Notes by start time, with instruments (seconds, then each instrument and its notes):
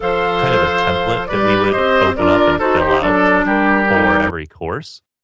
0.00 bassoon F3, clarinet A4, oboe C5, flute F5
1.26 bassoon G3, clarinet G4, oboe B4, flute D5
1.70 oboe C5, flute D#5
1.76 bassoon C4
2.15 bassoon D4, clarinet F4, oboe A#4, flute D5
2.58 bassoon D#4, clarinet F#4, oboe A4, flute C5
2.79 oboe G4, clarinet G4
3.01 bassoon F#3, clarinet D4, oboe A4, flute D5
3.45 bassoon G3, oboe G4, flute A#4
3.90 clarinet D#4